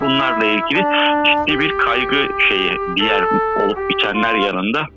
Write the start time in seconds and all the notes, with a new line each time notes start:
0.00 E4
0.74 D4
1.48 G4
2.98 A4
3.75 G4
4.13 F4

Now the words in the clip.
Bunlarla ilgili ciddi bir kaygı şeyi diğer olup bitenler yanında.